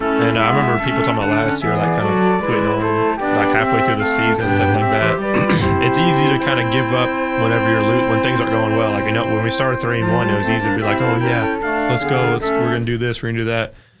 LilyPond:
<<
  \new Staff \with { instrumentName = "trumpet" } { \time 4/4 \tempo 4 = 150 a'4 e''2 fis''4 | e''8 d''2~ d''8 c''4 | d''4 e''4 f''4 g''4 | e''4 d''4 c''2 |
g''1~ | g''1~ | g''4 a''2 e''8 f''8 | g''4 f''2 e''4 | }
  \new Staff \with { instrumentName = "flute" } { \time 4/4 e'2 a'2 | gis'4 a'4 b'4 a'4 | g'2 a'4 g'4~ | g'8 c''8 b'4 g'2 |
c''1~ | c''1~ | c''2. g'8 a'8 | ais'8 a'4. gis'4 a'4 | }
  \new Staff \with { instrumentName = "clarinet" } { \time 4/4 cis'4 b4 cis'4 d'8 cis'8 | b4 fis'4 e'2 | d'4 c'2 d'4 | c'8 g'4 f'8 e'2~ |
e'1~ | e'1~ | e'4 f'4 c'8 d'8 e'4~ | e'4 a4 b4 cis'4 | }
  \new Staff \with { instrumentName = "cello" } { \time 4/4 a4 gis4 a4 d4 | e4 fis4 gis4 a4 | b4 c'4 a4 b4 | c'8 e8 g4 c2 |
c'1~ | c'1~ | c'4 f8 g8 a8 ais8 c'4 | cis'4 d'4 d4 a4 | }
>>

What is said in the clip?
And I remember people talking about last year, like kind of quitting on like halfway through the season, and stuff like mm-hmm. that. it's easy to kind of give up whenever you're lo- when things aren't going well. Like you know, when we started three and one, it was easy to be like, oh yeah, let's go, let's we're gonna do this, we're gonna do that.